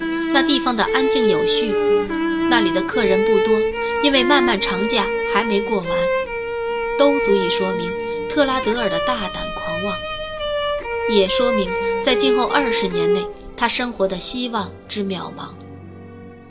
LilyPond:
\new Staff \with { instrumentName = "violin" } { \time 4/4 \tempo 4 = 144 e'2 a'2 | gis'4 e'2 a'4~ | a'4 ais'4 f'4 ais'4~ | ais'2 c''4 ais'4~ |
ais'1~ | ais'8 c''16 ais'16 d''4 dis''2~ | dis''4 d''4 ais'4 c''4 | ais'4 gis'4 ais'4 gis'4 | }